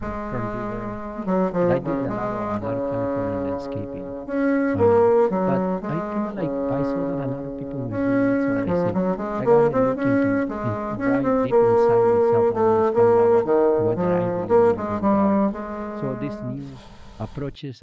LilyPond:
\new Staff \with { instrumentName = "bassoon" } { \time 4/4 \tempo 4 = 116 gis2~ gis8 fis8 f8 cis8 | gis4 cis2.~ | cis16 cis'4 ais4 fis4 gis8.~ | gis16 cis2. cis'8.~ |
cis'8. f8 fis8 gis8 ais8 c'8 cis'8.~ | cis'16 gis4 cis'8 c'8 ais4.~ ais16~ | ais16 a8. ais4 dis4 f4 | ais8 gis8 g4 gis2 | }